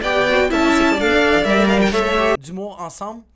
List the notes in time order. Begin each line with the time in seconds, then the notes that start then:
0.00 B3 G4 D5 G5
0.29 F#4
0.49 C#4 E4 E5 A5
0.92 D4 D5
1.00 A4 F5
1.43 G3 A#4 E5
1.67 F5
1.80 G5
1.91 A3 A4 C#5 E5
2.18 G4